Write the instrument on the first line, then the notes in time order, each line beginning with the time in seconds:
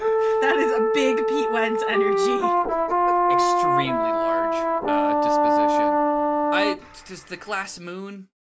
trombone
0.00 A4
1.92 G4
2.41 F4
2.67 E4
2.89 F4
3.85 E4
4.85 D4